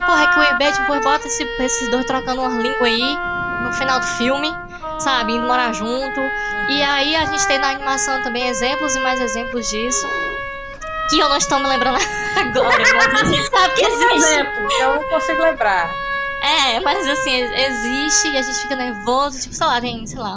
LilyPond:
\new Staff \with { instrumentName = "oboe" } { \time 4/4 \tempo 4 = 100 f'4 g'8 a'8 ais'2 | a'4 f'2. | dis'2 gis'2 | g'4 gis'4 c''2 |
cis''2 dis''4 cis''4 | gis'4 c''4 cis''8 c''8 ais'4 | gis'8 ais'8 c''4 cis''2 | c''4 gis'2. | }